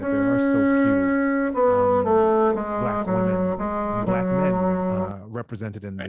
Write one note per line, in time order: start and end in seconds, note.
0.00 1.53 C#4
1.53 2.03 B3
2.03 2.54 A3
2.54 3.05 G#3
3.05 3.56 F#3
3.57 4.05 G#3
4.05 5.07 F#3